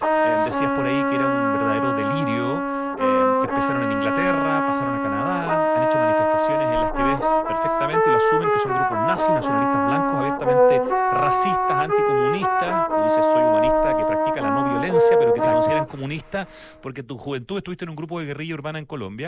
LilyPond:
\new Staff \with { instrumentName = "trombone" } { \time 4/4 \tempo 4 = 121 dis'4 cis'2.~ | cis'2 c'4 cis'4~ | cis'2. dis'4~ | dis'2 cis'8 dis'8 e'4 |
a'4 gis'8 fis'8 e'8 dis'8 cis'4~ | cis'4 b4 fis'2 | gis'4 fis'8 e'8 dis'2~ | dis'4 cis'4 ais4 dis'4 | }